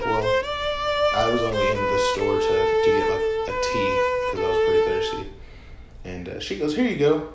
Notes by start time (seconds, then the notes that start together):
0.00 A#4
0.22 C5
0.43 D5
1.53 C5
1.74 B4
2.19 A4
3.48 B4
4.35 A4